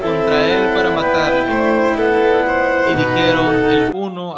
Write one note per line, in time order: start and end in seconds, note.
0.00 0.99 C4
0.00 2.94 E4
0.00 0.97 A4
0.00 0.48 E5
0.48 0.97 F#5
0.97 1.48 B3
0.97 1.46 B4
0.97 1.98 G5
1.48 1.95 A3
1.48 1.96 C5
1.95 2.93 B3
1.95 2.45 A4
1.95 3.92 F#5
2.47 2.96 C5
2.94 3.92 B2
2.94 3.92 D#4
2.94 3.44 B4
3.44 3.92 A4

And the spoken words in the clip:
contra él para matarle. y dijeron el uno